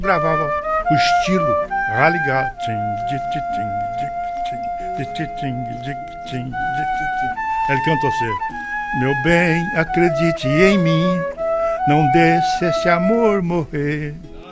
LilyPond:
\new Staff \with { instrumentName = "flute" } { \time 4/4 \tempo 4 = 143 d''4. dis''8 f''4 d''4 | g''2 f''2~ | f''1~ | f''2.~ f''8 fis''8~ |
fis''4. a''2~ a''16 b''16 | a''16 gis''2.~ gis''16 fis''8 | e''8. dis''8. cis''4. e''4 | fis''2 e''2 | }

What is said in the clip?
gravava o estilo Rally Gale. Aí ele cantou assim: Meu bem, acredite em mim, não deixe esse amor morrer.